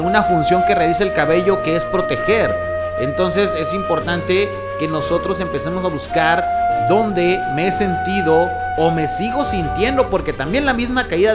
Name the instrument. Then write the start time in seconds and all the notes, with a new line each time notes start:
flute
0.00 F5
1.00 D#5
4.05 C#5
6.07 F5
7.07 F#5